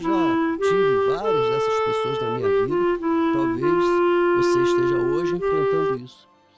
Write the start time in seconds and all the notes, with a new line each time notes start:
0.00 E4
0.58 G4
1.21 A4
2.40 G4
2.68 F4
2.99 E4
3.58 F4
5.38 G4